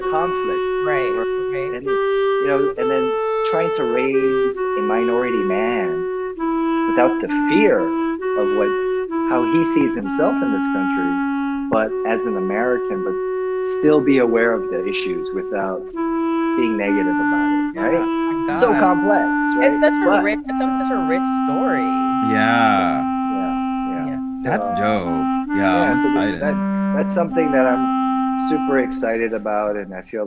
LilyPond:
\new Staff \with { instrumentName = "clarinet" } { \time 4/4 \tempo 4 = 66 fis'2 g'4 a'4~ | a'8 g'8 fis'2 e'4 | d'8 e'8 fis'4 e'4 cis'4~ | cis'4 fis'2.~ |
fis'4. e'4 d'4 e'8~ | e'8 d'2 c'4.~ | c'2. ais8 c'8 | d'4 g4 c'2 | }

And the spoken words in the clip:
conflict. Right. Where- Right. and it- you know and then trying to raise a minority man without the fear of what how he sees himself in this country but as an american but still be aware of the issues without being negative about it Yeah. right My God. so complex right It's such a But- rich. It sounds such a rich story. Yeah. yeah yeah, Yeah. That's So- dope. Yeah, I'm so excited. that, that's something that I'm super excited about, and I feel